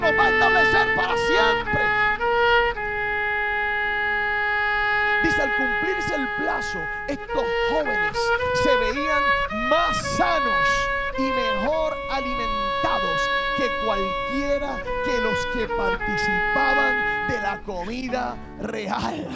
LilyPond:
\new Staff \with { instrumentName = "oboe" } { \time 4/4 \tempo 4 = 109 a'2 ais'4 gis'4 | ais'4 gis'2.~ | gis'1~ | gis'4~ gis'16 ais'4 gis'8 ais'8 b'8.~ |
b'16 cis''4 dis''4 cis''4.~ cis''16~ | cis''16 c''4 cis''2~ cis''8.~ | cis''2. b'4~ | b'8 ais'8 gis'2. | }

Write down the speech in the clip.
nos va a establecer para siempre. Dice, al cumplirse el plazo, estos jóvenes se veían más sanos y mejor alimentados que cualquiera que los que participaban de la comida real.